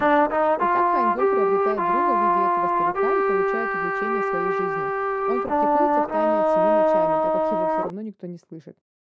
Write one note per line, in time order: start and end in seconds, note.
0.00 0.30 D4
0.30 0.59 D#4
0.59 1.17 F4
1.17 1.77 G4
1.77 2.94 F4
2.94 5.47 G4
5.48 6.08 D4
6.09 7.87 D#4